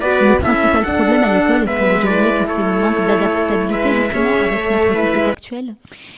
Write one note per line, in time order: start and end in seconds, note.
0.00 0.41 B3
0.00 0.41 F#4
0.00 0.41 B4
0.00 0.41 D5
0.41 0.82 C#4
0.41 0.82 E4
0.41 1.65 A4
0.41 0.83 E5
0.83 1.66 D4
0.83 1.64 D4
0.83 1.65 F#5
1.64 2.48 G#3
1.64 2.05 B3
1.64 2.46 B4
1.64 2.05 E5
2.05 4.12 E4
2.05 2.46 D5
2.46 3.68 A3
2.46 3.69 A4
2.46 3.71 C#5
3.68 4.10 G#3
3.68 4.10 B4
3.68 5.35 E5
4.12 4.52 C#4
4.12 4.54 G#4
4.12 4.94 C#5
4.52 5.14 A3
4.52 4.93 A4
4.93 5.34 E4
4.93 5.35 B4
5.15 5.35 G#3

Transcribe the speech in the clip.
Le principal problème à l'école, est-ce que vous diriez que c'est le manque d'adaptabilité justement avec notre société actuelle?